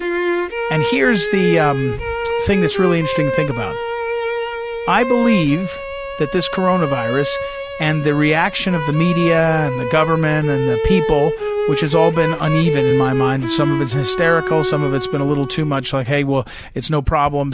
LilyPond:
\new Staff \with { instrumentName = "violin" } { \time 4/4 \tempo 4 = 121 f'4 ais'4 gis'2 | ais'4 gis'8 g'8 c''4 ais'4~ | ais'2 c''4 cis''4~ | cis''1~ |
cis''4. b'8 cis''4 b'4~ | b'4 a'2 gis'4 | a'8 b'8 cis''8 a'4 gis'8 e'4 | fis'1 | }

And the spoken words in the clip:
And here's the um, thing that's really interesting to think about. I believe that this coronavirus and the reaction of the media and the government and the people, which has all been uneven in my mind. Some of it's hysterical, some of it's been a little too much like, hey, well, it's no problem.